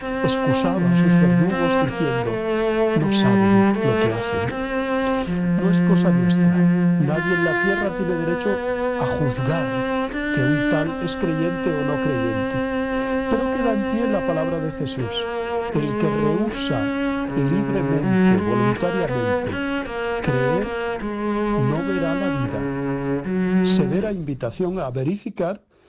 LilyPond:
\new Staff \with { instrumentName = "cello" } { \time 4/4 \tempo 4 = 80 c'4 f4 c'8 ais8 a4 | g4 a8 ais8 c'4 f4~ | f4. f'4 b4.~ | b8 c'4 d'4 c'4.~ |
c'1 | ais4 gis4 cis'4 cis4 | fis8 gis8 ais8 b8 cis'8 ais8 b8 ais8 | gis4 cis'4 cis4 fis4 | }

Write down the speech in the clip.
excusaba a sus verdugos diciendo, no saben lo que hacen. No es cosa nuestra. Nadie en la tierra tiene derecho a juzgar que un tal es creyente o no creyente. Pero queda en pie la palabra de Jesús. El que rehúsa libremente, voluntariamente, creer, no verá la vida. Severa invitación a verificar